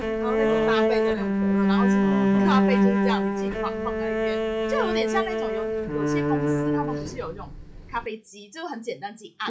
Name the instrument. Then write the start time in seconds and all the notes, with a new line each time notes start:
cello
0.00 A3
1.16 G3
3.53 A3
5.87 D3